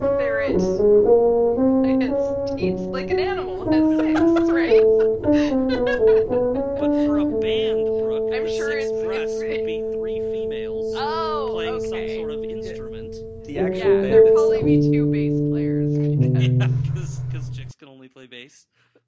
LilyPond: \new Staff \with { instrumentName = "tuba" } { \time 4/4 \tempo 4 = 115 cis'4 fis8 gis8 ais4 c'4 | cis'4 fis4 fis'4 dis'4 | e'4 a4 d'8 c'8 b8 a8 | b8 cis'8 d'4 a2~ |
a1~ | a1~ | a2 fis8 g8 a4 | d2. b,4 | }